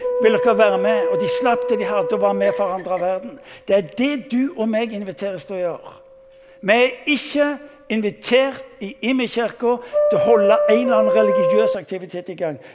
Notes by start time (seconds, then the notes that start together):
0.00 B4
2.77 C5
9.91 D5
10.84 C5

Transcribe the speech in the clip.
Vil dere være med? Og de slapp det de hadde, og var med for andre verden. Det er det du og meg inviteres til å gjøre. Vi er ikke invitert i Imi-kirka til å holde en eller annen religiøs aktivitet i gang.